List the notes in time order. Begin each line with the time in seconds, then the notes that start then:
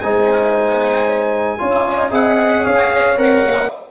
0.00 G#3 D#4 C5 G#5
1.58 C#4 F4 C#5
2.10 C4 G#4 D#5 F#5
2.64 C#4 C#5 F5
3.16 C4 A#4 F#5
3.46 A#3